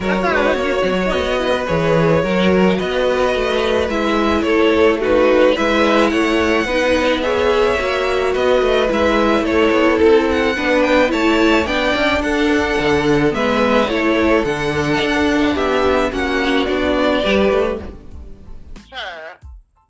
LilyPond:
<<
  \new Staff \with { instrumentName = "violin" } { \time 4/4 \tempo 4 = 108 cis''2 dis''4 cis''4~ | cis''4 dis''2 e''4 | cis''4 b'4 e''4 fis''4~ | fis''4 e''2 dis''4 |
e''4 cis''4 a'8 fis''4 g''8 | a''4 g''4 fis''2 | e''4 cis''4 fis''2 | e''4 fis''4 d''2 | }
  \new Staff \with { instrumentName = "violin" } { \time 4/4 ais'8 b'8 cis''4. b'4. | ais'4 b'2. | a'4 fis'4 b'4 cis''4 | b'4 cis''2 b'4~ |
b'4 a'2 b'4 | cis''4 d''4 a'2 | b'4 a'2. | g'4 fis'2 b'4 | }
  \new Staff \with { instrumentName = "viola" } { \time 4/4 fis'2. gis'4 | fis'2. e'4~ | e'4 dis'4 e'2 | dis'4 gis'4 fis'2 |
e'2. d'4 | e'4 d'2. | b4 e'4 d'2~ | d'4 cis'4 d'4 g'4 | }
  \new Staff \with { instrumentName = "cello" } { \time 4/4 fis8 gis8 ais8 fis8 b4 e4 | fis4 b4 a4 gis4 | a2 gis4 a4 | b2 ais4 b8 a8 |
gis4 a8 b8 c'4 b4 | a4 b8 cis'8 d'4 d4 | gis4 a4 d4 d'4 | b4 ais4 b4 g8 a8 | }
>>